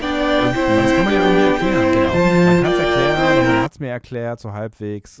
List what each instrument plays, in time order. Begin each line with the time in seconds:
0.00 cello B3, viola D4, violin D5 G5
0.54 cello C4, viola E4, violin C5
1.06 cello B3, viola D4, violin G4
1.59 cello C4, viola E4, violin C5
2.12 cello F3, viola F4, violin A5
2.64 cello A#3, violin D5 G5
3.16 cello C4, viola E4, violin C5
3.43 violin A#4